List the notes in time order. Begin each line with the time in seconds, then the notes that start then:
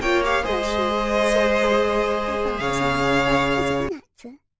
0.00 A#3 F4 C#5 G5
0.23 G4 F5
0.43 G#3 G#4 C5 D#5
2.57 C#3 C#5 F5